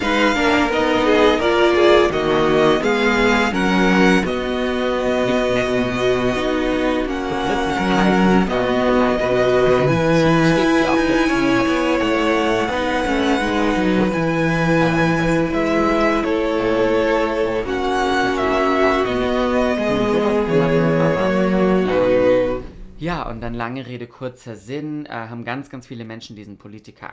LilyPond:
<<
  \new Staff \with { instrumentName = "violin" } { \time 4/4 \tempo 4 = 85 f''4 dis''4 d''4 dis''4 | f''4 fis''4 dis''2~ | dis''2 fis''2 | dis''2 gis''2~ |
gis''4 fis''2. | gis''2 e''4 cis''4~ | cis''4 fis''4 e''4 dis''4~ | dis''4 cis''2 b'4 | }
  \new Staff \with { instrumentName = "violin" } { \time 4/4 b'8 ais'4 gis'8 ais'8 gis'8 fis'4 | gis'4 ais'4 fis'2~ | fis'2. ais'4 | fis'4 b'2. |
cis''2 b'2~ | b'2. a'4~ | a'4 fis'2. | gis'2 fis'2 | }
  \new Staff \with { instrumentName = "viola" } { \time 4/4 dis'8 d'8 dis'4 f'4 ais4 | b4 cis'4 b2~ | b4 dis'4 cis'2 | b4 fis'4 e'2~ |
e'2 dis'8 cis'8 dis'4 | e'1~ | e'4 cis'2 b4~ | b2 ais4 dis'4 | }
  \new Staff \with { instrumentName = "cello" } { \time 4/4 gis8 ais8 b4 ais4 dis4 | gis4 fis4 b2 | b,4 b4 ais4 fis4 | b4 b,4 e4 e'8 dis'8 |
cis'8 b8 a4 b8 a8 gis8 fis8 | e2 gis4 a4~ | a4 ais2 b4 | gis4 e4 fis4 b,4 | }
>>